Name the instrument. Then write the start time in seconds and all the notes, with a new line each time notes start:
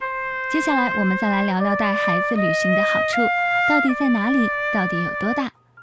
trumpet
0.00 C5
1.58 D5
2.34 D#5
3.12 F5
3.88 D5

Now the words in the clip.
接下来，我们再来聊聊带孩子旅行的好处到底在哪里，到底有多大？